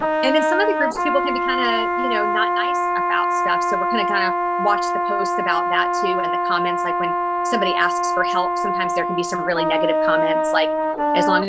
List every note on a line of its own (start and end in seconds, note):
0.00 0.94 D#4
0.96 9.53 F4
9.55 10.97 D#4
10.97 11.45 D4